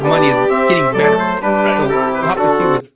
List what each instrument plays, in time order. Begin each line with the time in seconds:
0.00 bassoon B3, trombone D4, violin G4, trumpet D5
0.48 trombone C4, bassoon C4, trumpet E5
0.91 bassoon F#3, violin A4, trumpet D5
0.97 trombone A3
1.19 trumpet C5
1.40 bassoon G3, trombone D4, violin G4, trumpet B4
1.89 bassoon C3, trombone E4, trumpet A4
2.13 trumpet B4
2.22 trumpet C5
2.35 bassoon D3, trombone D4, violin F#4, trumpet A4
2.57 trombone C4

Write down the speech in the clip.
money is getting better. Right. So we'll have to see with,